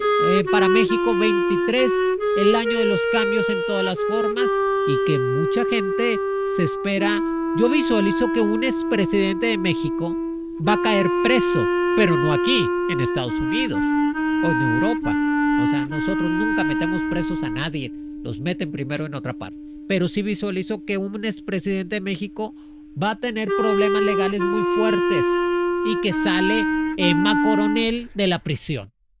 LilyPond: \new Staff \with { instrumentName = "clarinet" } { \time 4/4 \tempo 4 = 69 gis'8 fis'8 f'4 fis'8 gis'8 ais'4~ | ais'8 gis'8 g'2. | e'1~ | e'16 f'2. dis'8 d'16~ |
d'16 dis'4 d'4 dis'4.~ dis'16~ | dis'16 d'2.~ d'8.~ | d'2. g'4 | f'2 dis'4 d'4 | }